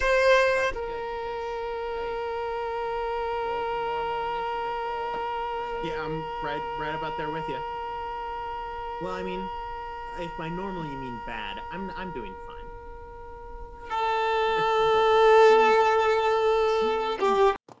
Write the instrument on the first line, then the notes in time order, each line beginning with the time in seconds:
violin
0.00 C5
0.74 A#4
13.89 A4
17.19 G4